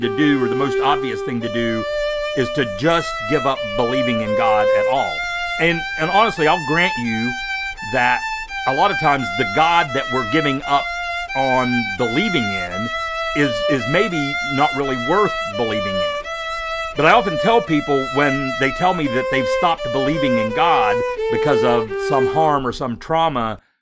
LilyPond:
\new Staff \with { instrumentName = "violin" } { \time 4/4 \tempo 4 = 85 g'2 d''2 | e''4 d''4 c''4 f''4 | g''4 a''4 g''4 a''4 | g''4 f''4 e''4 f''4 |
g''4 f''4 e''4 d''8 e''8 | f''4 e''4 d''4 e''4 | d''4 e''2 c''4 | d''8 c''8 b'4 a'4 g'4 | }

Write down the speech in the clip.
to do or the most obvious thing to do is to just give up believing in God at all. And, and honestly, I'll grant you that a lot of times the God that we're giving up on believing in is is maybe not really worth believing in. But I often tell people when they tell me that they've stopped believing in God because of some harm or some trauma